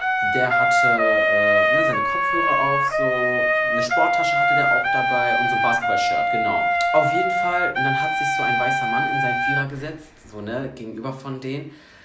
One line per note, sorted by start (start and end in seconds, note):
0.00 0.48 F#5
0.49 0.98 F5
0.98 1.92 D#5
1.92 2.89 C#5
2.91 3.88 D#5
3.89 4.83 F5
4.83 5.80 G5
5.81 7.74 F5
7.74 9.68 G5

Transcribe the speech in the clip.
Der hatte äh, ne, seine Kopfhörer auf, so eine Sporttasche hatte der auch dabei und so ein Basketballshirt, genau. Auf jeden Fall, und dann hat sich so ein weißer Mann in seinen Vierer gesetzt, so ne, gegenüber von denen.